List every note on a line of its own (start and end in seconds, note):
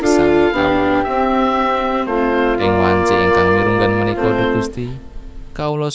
0.00 0.51 D4
0.00 0.54 F4
0.00 0.53 A4
0.00 1.03 F5
0.51 1.03 B3
0.51 1.05 D4
0.51 2.07 G4
1.03 2.59 C4
1.03 2.06 C4
1.03 2.06 E5
2.06 2.57 A3
2.06 4.65 F4
2.06 2.57 C5
2.58 4.14 A#3
2.58 4.15 A#3
2.58 4.13 D5
4.16 4.67 A3
4.16 4.69 C4
4.16 4.67 C5